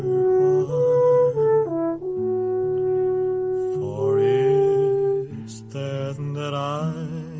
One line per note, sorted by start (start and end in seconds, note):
0.00 0.66 F#4
0.68 1.33 B4
1.33 1.65 A4
1.65 1.98 E4
2.01 3.96 F#4
3.96 5.28 G4